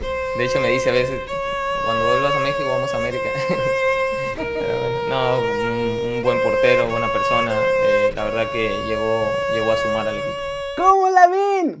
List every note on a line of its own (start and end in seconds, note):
0.02 1.27 C5
1.27 3.11 C#5
3.11 4.36 C5
4.37 6.23 A#4
6.23 6.86 C5
6.89 7.49 C#5
7.49 8.11 C5
8.17 10.92 C#5